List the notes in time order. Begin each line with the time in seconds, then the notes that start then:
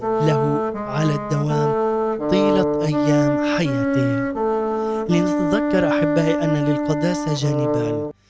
0.00 A3
0.73 G#3
1.47 A3
2.18 D3
2.90 D4
3.63 C#4
4.34 A3
5.07 D4
7.40 D3